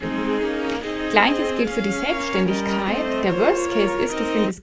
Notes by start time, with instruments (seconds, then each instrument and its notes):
0.00 cello G#3, viola C4, violin D#4 G#4
0.41 cello A#3, viola C#4
0.80 cello C4, viola D#4, violin G#4 D#5
1.25 viola C4
1.64 cello C#4, viola C#4, violin F5
2.07 cello A#3, violin C#5
2.45 cello G3, violin A#4 D#5
2.85 cello A3, viola C4, violin C5
3.27 cello A#3, viola F4, violin C#5
3.67 violin A#4
4.08 cello C4, viola D#4, violin D#5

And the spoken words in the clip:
immer. Gleiches gilt für die Selbstständigkeit. Der Worst Case ist, du findest